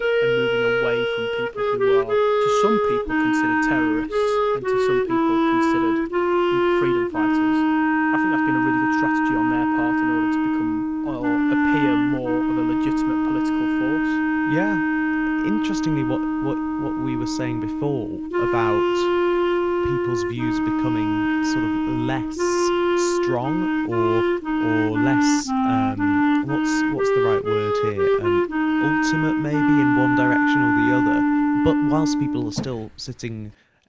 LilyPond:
\new Staff \with { instrumentName = "clarinet" } { \time 4/4 \tempo 4 = 59 ais'4. gis'16 g'16 gis'4 dis'4 | gis'8 fis'8 e'4 f'4 dis'4~ | dis'2. d'4 | dis'1~ |
dis'2 f'2 | dis'2 f'4 dis'8 f'8 | dis'8 d'8 c'8 d'8 dis'8 g'8 gis'8 g'16 f'16 | dis'4 d'2. | }